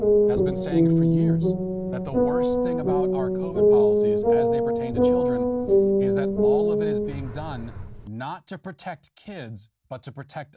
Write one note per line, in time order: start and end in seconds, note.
0.00 0.35 G#3
0.36 0.71 F#3
0.71 1.41 E3
1.42 2.12 F#3
2.14 2.84 B3
2.84 3.54 F#3
3.55 4.23 G#3
4.23 4.93 A#3
4.97 5.67 B3
5.67 6.36 G3
6.36 7.07 G#3